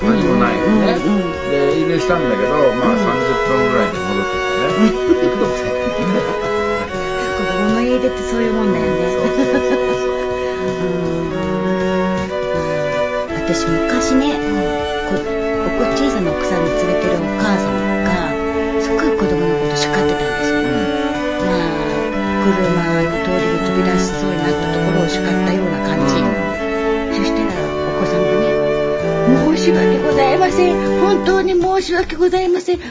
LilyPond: <<
  \new Staff \with { instrumentName = "violin" } { \time 4/4 \tempo 4 = 61 b'4 cis''4 dis''4 e''4 | fis''8. e''16 dis''4. e''8 fis''4 | dis''2.~ dis''8 cis''8~ | cis''8 d''4 e''4 fis''4 e''8~ |
e''8 d''4 e''2 fis''8~ | fis''2~ fis''8 e''4.~ | e''8 fis''4. e''2 | d''2 a'4 b'4 | }
  \new Staff \with { instrumentName = "violin" } { \time 4/4 fis'2 b'2 | cis''4 b'2 cis''4 | b'2.~ b'8 ais'8~ | ais'8 b'4 a'2~ a'8 |
g'8 fis'4 b'4 a'4.~ | a'4. b'2 a'8~ | a'2 b'4 a'8 e'8 | fis'4. g'8 a'8 fis'8 g'4 | }
  \new Staff \with { instrumentName = "viola" } { \time 4/4 dis'4 fis'2 gis'4 | fis'2 gis'4 fis'4~ | fis'1~ | fis'4. e'4 d'4 cis'8~ |
cis'8 d'2 cis'4 d'8~ | d'2.~ d'8 cis'8~ | cis'8 d'2~ d'8 cis'4 | a2 d'2 | }
  \new Staff \with { instrumentName = "cello" } { \time 4/4 b4 ais4 b4 ais8 gis8 | ais4 b4 ais8 gis8 ais4 | b2.~ b8 fis8~ | fis8 b4 cis'4 d'4 a8~ |
a8 b8 a8 g4 a4 d8~ | d8 d'8 cis'8 b8 a8 g8 e8 a8 | fis8 d8 e8 fis8 g4 a4 | d4. e8 fis8 d8 g4 | }
>>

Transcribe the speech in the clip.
何もないよね、うんうん。うんで家出したんだけどまあうん。30分ぐらいで戻ってきたね、行くとこないからね。子供の家出ってそういうもんだよね。うんそうそうそうそう、うんまあ私昔ねうん。こお子小さなお子さんに連れてるお母様が、すっごい子供のこと叱ってたんですよ。うん。まあ車の通りに飛び出しそうになったところを叱ったような感じ、うん。そしたらお子さんがね「申し訳ございません。本当に申し訳ございません。